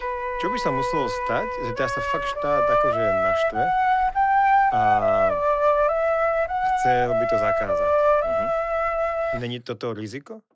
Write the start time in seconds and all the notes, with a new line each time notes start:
0.00 B4
1.75 C#5
2.35 D5
2.92 E5
3.52 F#5
4.14 G5
4.70 F#5
5.00 E5
5.29 D5
5.88 E5
6.47 F#5
7.07 E5
7.66 D5
8.21 E5